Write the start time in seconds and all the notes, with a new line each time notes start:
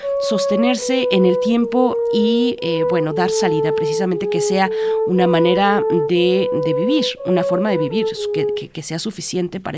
0.00 C#5
0.78 B4
1.58 A#4
2.57 B4
3.07 A4
4.09 G#4
4.62 A4
5.12 B4
5.61 A4
6.13 B4
7.16 C#5
7.65 B4
7.89 A4
8.14 G#4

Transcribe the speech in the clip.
sostenerse en el tiempo y, eh, bueno, dar salida, precisamente que sea una manera de, de vivir, una forma de vivir, que, que- sea suficiente para